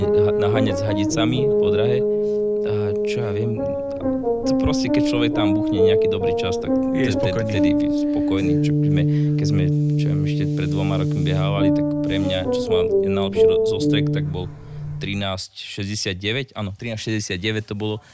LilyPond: \new Staff \with { instrumentName = "tuba" } { \time 4/4 \tempo 4 = 135 gis4~ gis16 c'16 cis'8 dis'8 dis8 gis4~ | gis1 | cis'4 c'8 ais8 c'4 d'4 | dis'4 a4 ais4 c'4 |
cis'4 d'2 d4~ | d1~ | d2 d'4. cis'8 | b8 a8 g4 a4 d4 | }